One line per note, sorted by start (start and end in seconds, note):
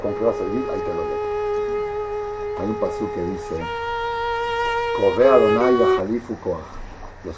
0.00 3.60 G#4
3.60 5.20 A#4
5.22 5.60 G#4
5.60 6.00 F#4